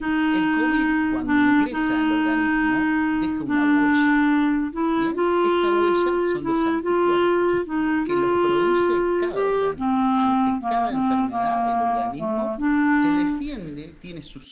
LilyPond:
\new Staff \with { instrumentName = "clarinet" } { \time 4/4 \tempo 4 = 143 dis'2. d'4 | dis'1~ | dis'16 d'2. e'8.~ | e'16 f'2. e'8.~ |
e'16 f'2 dis'4 f'8.~ | f'2~ f'16 g'4 c'8.~ | c'4~ c'16 ais8. c'4 ais4~ | ais4 a4 d'2 | }